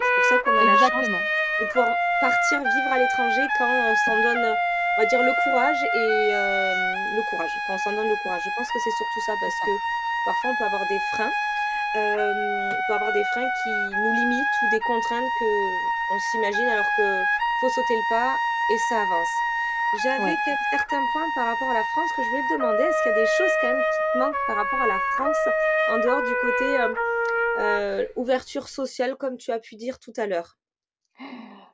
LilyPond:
\new Staff \with { instrumentName = "trumpet" } { \time 4/4 \tempo 4 = 69 b'8 cis''8 dis''4 f''4 g''4 | gis''4 f''2 fis''4 | gis''2 ais''2 | gis''2 fis''2 |
gis''4 ais''2 gis''4 | ais''2. gis''4 | ais''2 dis''2 | cis''4 dis''4 b'4 ais'4 | }